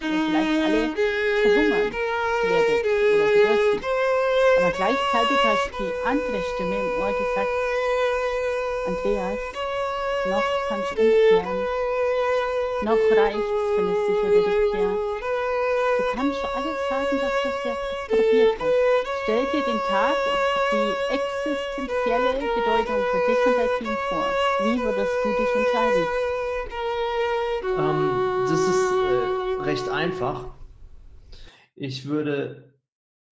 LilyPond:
\new Staff \with { instrumentName = "violin" } { \time 4/4 \tempo 4 = 63 dis'4 gis'4 ais'4 gis'4 | c''4 cis''4 b'2~ | b'2 cis''4. a'8 | b'4. a'8 gis'2 |
b'4 cis''2 a'8 b'8 | cis''2. b'8 ais'8 | b'4 cis''4 b'2 | ais'4 fis'2. | }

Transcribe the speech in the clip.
ihr vielleicht alle verhungern werdet oder verdursten. Aber gleichzeitig hast du die andere Stimme im Ohr, die sagt, Andreas, noch kannst du umkehren. Noch reicht's für eine sichere Rückkehr. Du kannst alles sagen, dass du es ja probiert hast. Stell dir den Tag und die existenzielle Bedeutung für dich und dein Team vor. Wie würdest du dich entscheiden? Ähm, das ist äh, recht einfach. Ich würde